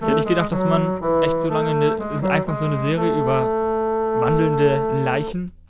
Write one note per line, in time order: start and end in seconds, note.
0.00 0.24 A3
0.24 0.49 G#3
0.51 1.00 F#3
1.00 1.48 E3
1.48 1.98 A3
1.98 2.21 G#3
2.21 2.45 F#3
2.46 2.95 G#3
2.96 5.31 A3